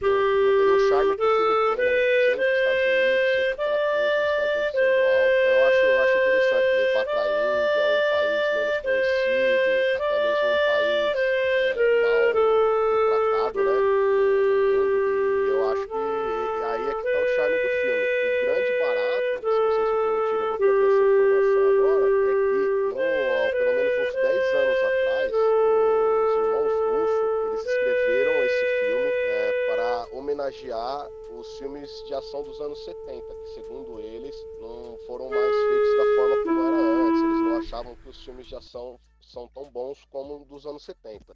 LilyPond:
\new Staff \with { instrumentName = "clarinet" } { \time 4/4 \tempo 4 = 51 g'4 a'8 b'8 c''4 d''4 | c''2 d''4. c''8~ | c''8 d''4 c''8 ais'8 a'4 g'8~ | g'4. a'4 b'4.~ |
b'8 a'4 g'2 c''8 | b'8 c''4 a'2 b'8~ | b'4. a'2~ a'8~ | a'2 gis'4 e'4 | }